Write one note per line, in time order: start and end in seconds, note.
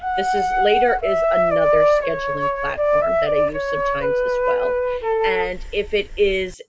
0.00 1.00 F#5
1.01 1.50 E5
1.50 2.00 D5
2.01 2.76 C#5
2.76 3.01 D5
3.01 3.25 E5
3.25 3.50 D5
3.53 4.00 C#5
4.00 5.00 B4
5.01 5.51 A4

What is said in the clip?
this is later is another scheduling platform that I use sometimes as well. And if it is